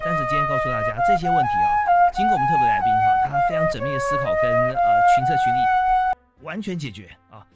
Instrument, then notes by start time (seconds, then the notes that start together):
flute
0.00 D#5
0.96 F5
1.22 F#5
1.43 G#5
1.87 F5
2.14 F#5
2.36 G#5
2.80 F#5
3.32 F5
3.49 D#5
3.78 C#5
4.25 D#5
4.74 F5
5.19 F#5